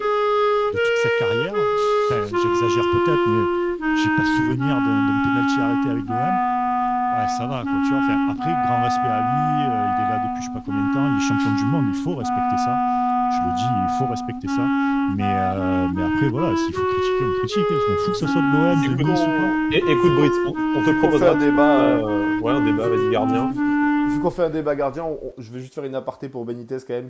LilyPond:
\new Staff \with { instrumentName = "clarinet" } { \time 4/4 \tempo 4 = 79 gis'4 ais'4 gis'4 f'4~ | f'4 dis'4 cis'2 | b2 cis'4 b4~ | b2 cis'2 |
b2. cis'4 | b8 cis'8 dis'8 e'8 fis'4 gis'4 | cis'4 dis'4 f'4 dis'4 | d'4 dis'8 d'8 fis'8 c'8 d'4 | }